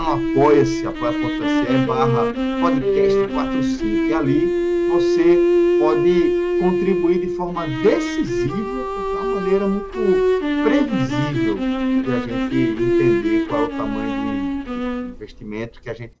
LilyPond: \new Staff \with { instrumentName = "viola" } { \time 4/4 \tempo 4 = 127 e'2 dis'4 d'8 c'8 | ais4 c'4 g4 c'4 | e'4 f'2.~ | f'1 |
dis'4. f'8 g'2~ | g'4 fis'4 d'4 c'8 d'8 | e'8 c'4 b8 c'8 e'8 f'4 | e'8 d'8 cis'2 b4 | }